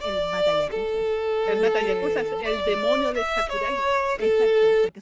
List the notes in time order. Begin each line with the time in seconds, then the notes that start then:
0.00 D5
0.70 A4
2.44 D5
3.15 E5
3.49 C#5
4.20 A4